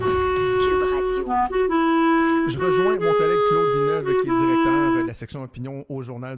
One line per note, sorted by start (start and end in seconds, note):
0.00 1.26 F#4
1.26 1.47 B3
1.50 1.68 F#4
1.68 2.53 E4
2.56 2.97 F#4
2.97 4.02 G#4
4.02 4.23 F#4
4.25 5.09 E4